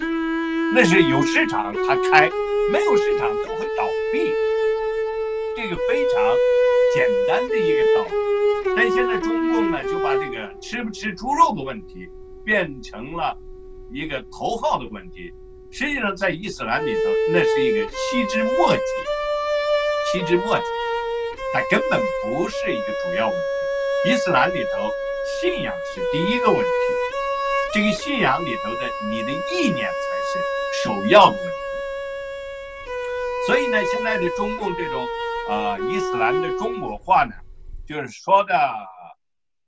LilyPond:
\new Staff \with { instrumentName = "violin" } { \time 4/4 \tempo 4 = 52 e'4. fis'8 gis'4 a'4~ | a'4 b'4. a'8 gis'8 fis'8 | e'8 g'8 fis'2.~ | fis'2~ fis'8 a'4 c''8~ |
c''8 d''4 ais'4 c''4 cis''8~ | cis''2~ cis''8 b'4 cis''8 | dis''16 cis''2.~ cis''8.~ | cis''8 b'4. ais'4 fis'4 | }